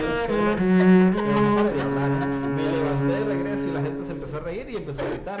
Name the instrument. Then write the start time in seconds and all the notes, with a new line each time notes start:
cello
0.00 A#3
0.29 G#3
0.58 F#3
1.12 G#3
1.69 C#3